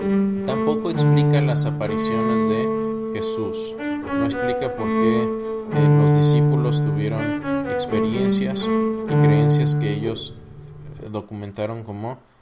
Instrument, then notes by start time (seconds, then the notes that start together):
double bass
0.00 G3
0.48 A3
0.94 D3
1.87 A3
3.78 D4
4.07 C#4
4.31 B3
4.78 A3
5.73 D3
7.17 D4
7.41 C#4
7.65 B3
7.90 A3
8.12 G3
8.61 A3
9.09 D3